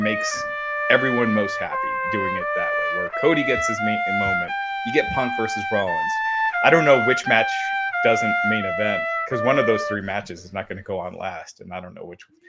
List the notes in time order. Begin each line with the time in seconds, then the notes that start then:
0.00 D#5
0.30 D5
1.71 C5
2.39 D5
3.12 E5
3.77 F5
4.47 G5
5.86 A5
6.52 F5
7.24 G5
7.92 F5
8.60 E5
9.30 D5